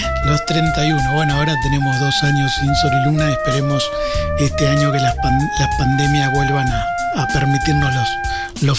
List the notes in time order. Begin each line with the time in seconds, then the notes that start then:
0.01 E5
0.44 F5
0.89 G5
1.32 A5
1.79 G5
2.66 F5
3.14 D#5
3.59 D5
4.50 D#5
4.91 F5
5.17 G5
5.39 G#5
5.82 G5
6.70 F5
7.16 G5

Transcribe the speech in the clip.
Los 31. Bueno, ahora tenemos dos años sin Sol y Luna. Esperemos este año que las, las pandemias vuelvan a, a permitirnos los, los